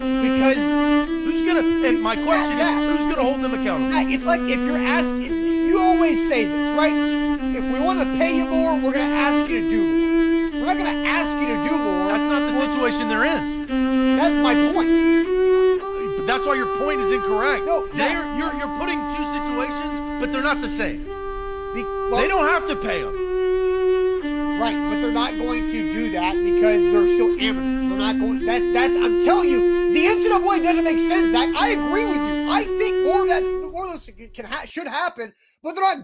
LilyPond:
\new Staff \with { instrumentName = "viola" } { \time 4/4 \tempo 4 = 57 c'8 d'8 e'4 d'4 c'4 | b4 e'4 d'4 c'4~ | c'8 d'8 e'4 d'2~ | d'4 c'8 d'8 e'8 fis'8 g'4~ |
g'4 d'2. | g'2 fis'4 d'4 | dis'4 f'4 c'4 f'4~ | f'4 e'4 d'4 fis'4 | }